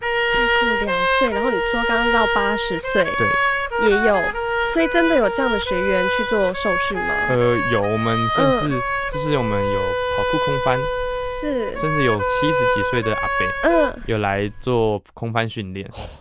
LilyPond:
\new Staff \with { instrumentName = "oboe" } { \time 4/4 \tempo 4 = 138 ais'2 c''4 ais'4~ | ais'2~ ais'8 c''8 cis''4~ | cis''8 ais'8 fis'8 gis'8 ais'4 b'4 | ais'4 b'2 cis''4 |
gis'4 cis''4 dis''2 | cis''4 b'2.~ | b'2. cis''4 | b'2 cis''4. b'8 | }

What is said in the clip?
太酷！两岁，然后你说刚刚到八十岁，对，也有，所以真的有这样的学员去做受训吗？呃，有我们甚嗯至就是我们有跑酷空翻，是，甚至有七十几岁的阿伯嗯，有来做空翻训练。